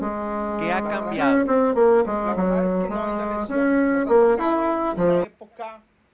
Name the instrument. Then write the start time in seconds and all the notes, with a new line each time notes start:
bassoon
0.00 G#3
1.16 C#4
1.46 C4
1.74 A#3
2.05 G#3
2.36 F#3
2.89 G#3
3.48 C#4
4.08 A#3
4.37 E4
4.96 F3